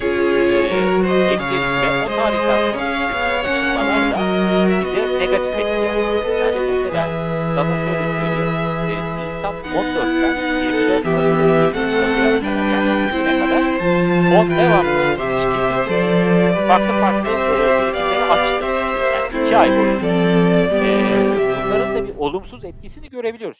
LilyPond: <<
  \new Staff \with { instrumentName = "violin" } { \time 4/4 \tempo 4 = 87 cis''4. dis''8 f''4 dis''4 | f''4 fis''8 f''8 dis''8. e''16 dis''4~ | dis''2 e''2~ | e''2 fis''2 |
e''4 fis''4 g''2 | a''4 g''8 f''8 e''4 d''4~ | d''4 e''4 f''4 e''4 | c''4 d''2 e''4 | }
  \new Staff \with { instrumentName = "violin" } { \time 4/4 gis'4 ais'8 c''8 cis''4 c''4 | cis''2 ais'4 b'4~ | b'1~ | b'2.~ b'8 a'8 |
g'4 a'4 b'4 c''4~ | c''4 b'4 c''2 | b'4 c''4 d''4 c''4 | e'4 a'4 g'2 | }
  \new Staff \with { instrumentName = "viola" } { \time 4/4 f'4 fis'4 gis'2~ | gis'4 cis'4 fis'2 | gis'4 a'8 fis'8 gis'2~ | gis'2 dis'8 e'8 dis'4 |
b4 c'4 d'4 e'4 | f'2 g'4 a'4 | g'1 | c'2 b4 g4 | }
  \new Staff \with { instrumentName = "cello" } { \time 4/4 cis'4 fis4 cis4 gis4 | cis'8 b8 ais8 gis8 fis4 b4 | gis4 b4 e2~ | e2 b2 |
e4 a4 g4 c'4 | f4 e8 d8 c4 f4 | g4 c'4 b4 c'8 ais8 | a8 g8 f4 g4 c4 | }
>>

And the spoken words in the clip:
Eee, eksiye düştü ve o tarihten sonraki bütün açılmalar da bize negatif etki yaptı. Yani, mesela Evet. sana şöyle söyleyeyim, eee, nisan 14'ten 24 Haziran 23 Haziran'a kadar, yani, bugüne kadar fon devamlı hiç kesintisiz farklı farklı, eee, birikimleri açtı. Yani, Hı 2 ay hı. Boyunca. Evet. Bunların da bir olumsuz etkisini görebiliyoruz.